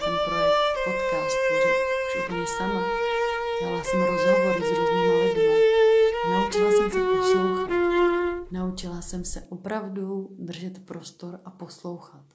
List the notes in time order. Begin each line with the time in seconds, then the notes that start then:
0.00 D5
0.75 C5
2.30 A#4
3.85 C5
4.60 A#4
5.35 A4
6.12 A#4
6.52 G#4
6.92 F#4
7.68 F4